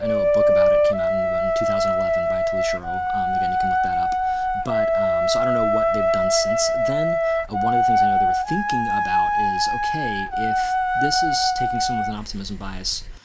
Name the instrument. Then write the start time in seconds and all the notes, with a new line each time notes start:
flute
0.00 D5
0.92 E5
2.80 F#5
4.65 E5
7.49 F#5
8.42 G#5
10.29 F#5